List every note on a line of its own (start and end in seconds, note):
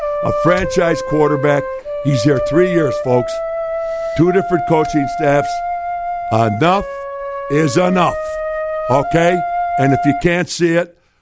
0.00 0.60 D5
0.61 1.81 C5
1.83 3.03 D5
3.03 4.23 E5
4.24 6.62 F5
6.62 7.82 C#5
7.82 9.01 D#5
9.01 10.21 F5